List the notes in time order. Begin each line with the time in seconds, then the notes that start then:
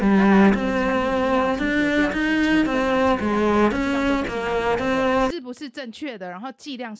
0.00 G3
0.54 C4
1.58 D4
2.12 D#4
2.65 C4
3.20 G#3
3.71 C#4
4.27 A#3
4.78 C4